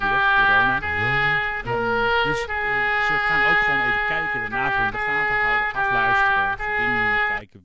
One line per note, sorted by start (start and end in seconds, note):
0.00 0.81 G4
0.81 1.63 G#4
1.66 2.48 A#4
2.48 4.51 G#4
4.51 4.92 G4
4.92 5.74 G#4
5.74 6.56 G4
6.58 7.40 G#4